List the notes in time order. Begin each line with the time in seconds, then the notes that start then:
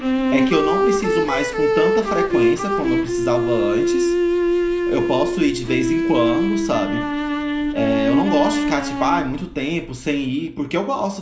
0.00 C4
0.49 G4
1.03 A4
1.28 B4
1.52 A4
2.04 G4
2.30 F4
2.58 G4
2.84 E4
3.06 F4
5.67 E4
6.72 D4
7.75 C#4
8.24 D4
8.75 C#4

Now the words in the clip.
é que eu não preciso mais com tanta frequência como eu precisava antes. Eu posso ir de vez em quando, sabe? É, eu não gosto de ficar, tipo, ah, muito tempo sem ir, porque eu gosto